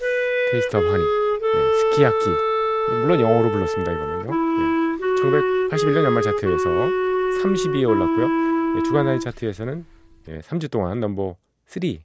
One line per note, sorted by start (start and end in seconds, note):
0.00 0.71 B4
0.72 1.39 G#4
1.39 4.25 A4
4.28 4.98 E4
4.98 5.70 F#4
5.70 6.41 G#4
6.42 7.84 F#4
7.84 9.27 E4